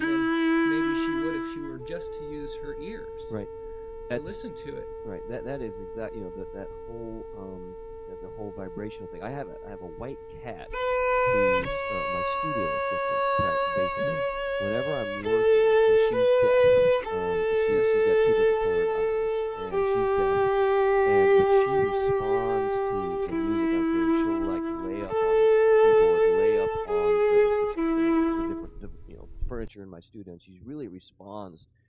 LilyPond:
\new Staff \with { instrumentName = "violin" } { \time 4/4 \tempo 4 = 67 e'2 a'2~ | a'1~ | a'1 | b'4 cis''2.~ |
cis''4 a'4 b'4 a'4~ | a'2 g'2~ | g'2 e'2 | a'2 gis'4 e'4 | }